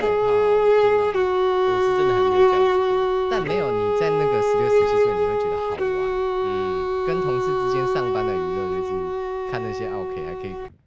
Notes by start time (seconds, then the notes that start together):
0.00 G#4
1.14 F#4
3.47 G#4
5.78 F#4